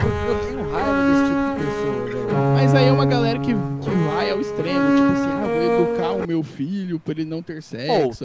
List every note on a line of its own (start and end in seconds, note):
0.00 0.78 G#3
0.80 1.56 C#4
1.56 2.31 G#3
2.31 3.87 C#3
3.89 4.66 G#3
4.66 5.42 C#4
5.42 6.20 A#3